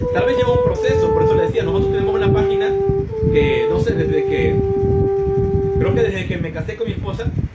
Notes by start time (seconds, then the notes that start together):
0.00 B4
0.74 A4
1.52 G4
3.09 A4
3.87 G4